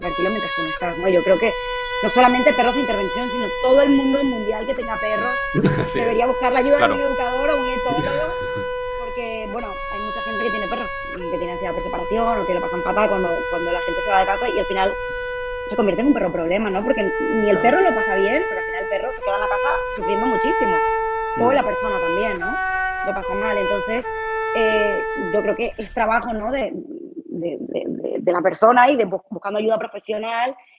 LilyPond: \new Staff \with { instrumentName = "oboe" } { \time 4/4 \tempo 4 = 75 cis''4 b'2.~ | b'2 cis''4 b'4~ | b'1 | cis''2 b'2~ |
b'1~ | b'4 a'2. | b'4 a'2 b'4 | fis'4 b'4 a'2 | }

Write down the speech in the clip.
tranquilo mientras tú no estás, ¿no? Yo creo que no solamente perros de intervención, sino todo el mundo mundial que tenga perros debería buscar la ayuda de un educador o un etólogo, porque, bueno, hay mucha gente que tiene perros, que tiene ansiedad por separación o que lo pasan fatal cuando, cuando la gente se va de casa y al final se convierte en un perro problema, ¿no? Porque ni el perro lo pasa bien, pero al final el perro se queda en la casa sufriendo muchísimo. O mm. la persona también, ¿no? Lo pasa mal. Entonces, eh, yo creo que es trabajo, ¿no? De, de, de, de, la persona y de buscando ayuda profesional